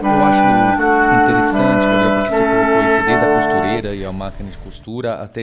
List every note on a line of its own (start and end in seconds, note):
0.00 0.76 G3
0.00 2.27 D4
0.00 0.77 B4
0.00 0.78 G5
0.76 1.51 A3
0.76 1.53 F#4
0.76 1.52 F#5
1.51 2.27 G3
1.51 2.31 B4
1.51 3.03 E5
2.27 3.05 A3
2.27 3.03 C#4
2.27 3.84 A4
3.03 3.81 D3
3.03 3.81 A3
3.03 3.79 F#5